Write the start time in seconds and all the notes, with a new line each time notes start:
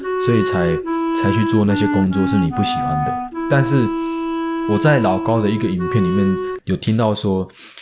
0.00 F#4
0.82 E4
1.64 D4
2.06 C#4
2.47 B3
3.31 E4
5.76 F#4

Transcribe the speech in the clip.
所以才才去做那些工作是你不喜欢的。但是我在老高的一个影片里面有听到说，